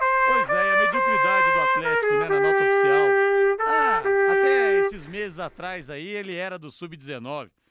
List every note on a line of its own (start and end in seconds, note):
0.00 0.45 C5
0.48 0.92 D5
0.93 1.82 C5
1.84 2.02 A#4
2.02 2.25 G#4
2.29 3.58 G4
3.58 4.03 A4
4.04 4.94 G4